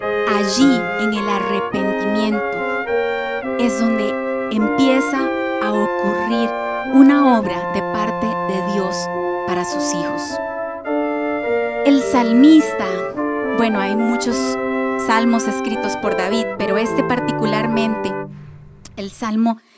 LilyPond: <<
  \new Staff \with { instrumentName = "trumpet" } { \time 4/4 \tempo 4 = 105 dis''4 f''4 cis''4 dis''4 | f''4 g''4 e''2 | f''4 g''4 a''4 g''4~ | g''4 a''2.~ |
a''2. f''4~ | f''4 e''2 d''4 | g''8 f''8 e''4. c''8 g''4~ | g''8 e''8 d''8 c''8 b'8 c''8 b'4 | }
  \new Staff \with { instrumentName = "horn" } { \time 4/4 c''2 ais'4 gis'4~ | gis'4 cis''4 c''2 | ais'4 c''2 d''4 | c''1~ |
c''4 d''4 e''4 d''4~ | d''2 cis''4 a'4 | g'1 | c''8 b'8 a'8 g'8 fis'4 g'4 | }
  \new Staff \with { instrumentName = "trombone" } { \time 4/4 gis'2 f'4 dis'4 | cis'8 c'8 ais'4 g'2 | f'4 g'4 f'2 | e'4 f'2.~ |
f'2 e'4 a'4 | ais'2 a'8 g'8 f'8 e'8 | d'4 c'2~ c'8 d'8 | e'4 a4 d'2 | }
  \new Staff \with { instrumentName = "tuba" } { \time 4/4 gis8 g8 f8 gis8 ais4 c'4 | cis'4 ais4 c'2 | d'4 e'4 f'4 ais4 | c'4 f2. |
f'4 d'4 cis'4 d'4 | ais4 g4 a4 d'8 c'8 | b4 c'2~ c'8 b8 | a8 g8 fis8 e8 d4 g4 | }
>>